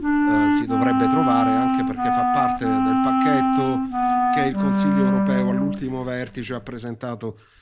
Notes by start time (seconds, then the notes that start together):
0.00 D4
0.65 C4
1.94 B3
2.60 C4
3.89 B3
4.50 G3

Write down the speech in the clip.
uh, si dovrebbe trovare, anche perché fa parte del pacchetto che il Consiglio europeo all'ultimo vertice ha presentato